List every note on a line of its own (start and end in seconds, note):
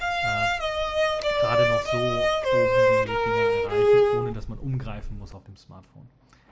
0.00 0.60 F5
0.60 1.21 D#5
1.22 1.84 D5
1.85 2.43 D#5
2.43 3.05 C5
3.06 3.68 A#4
3.70 4.32 G#4